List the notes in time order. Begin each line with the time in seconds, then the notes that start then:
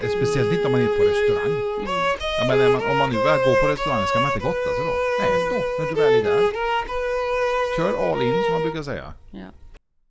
0.00 G#4
1.86 C#5
2.20 D#5
2.51 G#4
2.79 A#4
3.12 C5
3.76 C#5
4.39 B4
5.94 A4
6.24 G#4
6.54 A#4
6.87 B4
8.12 A#4